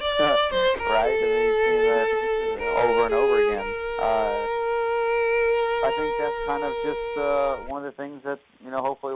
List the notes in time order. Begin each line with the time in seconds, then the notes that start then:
0.00 D5
0.50 C5
0.78 A#4
1.03 A4
2.58 A#4
3.09 G#4
3.57 A#4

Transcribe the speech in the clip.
right? I mean you've seen that uh, over and over again. Uh, I think that's kind of just uh, one of the things that you know hopefully